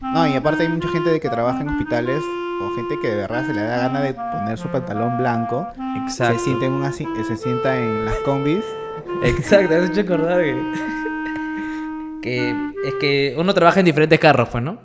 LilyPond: \new Staff \with { instrumentName = "clarinet" } { \time 4/4 \tempo 4 = 146 c'4 dis'4 f'4 ais8 c'8 | d'8 dis'8 f'2. | dis'4 c'4 ais4 f4 | ais2 c'4 f'4~ |
f'4 e'4 a'2~ | a'2 f'4 dis'4~ | dis'8 d'8 dis'2.~ | dis'2 d'4 g'4 | }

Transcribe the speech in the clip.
No, y aparte hay mucha gente de que trabaja en hospitales o gente que de verdad se le da gana de poner su pantalón blanco. Exacto. Se sienta en, un asi- se sienta en las combis. Exacto, has hecho acordar que... que es que uno trabaja en diferentes carros, pues, ¿no?